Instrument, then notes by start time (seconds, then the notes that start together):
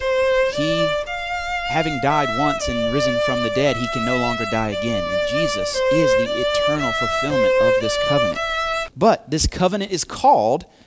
violin
0.00 C5
0.52 D5
1.06 F5
2.08 E5
2.60 D5
3.64 E5
4.71 D5
5.73 C5
6.25 D5
6.78 E5
7.29 C5
7.80 D5
8.35 E5